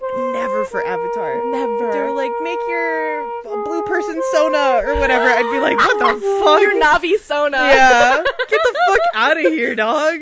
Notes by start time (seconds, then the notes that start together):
0.00 C5
0.70 A#4
3.45 G#4
4.15 C5
4.81 A#4
5.84 G#4
6.18 G4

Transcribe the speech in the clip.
Never for Avatar. Never. They were like, make your blue person Sona or whatever. I'd be like, what the fuck? Your Na'vi Sona. yeah, get the fuck out of here, dog.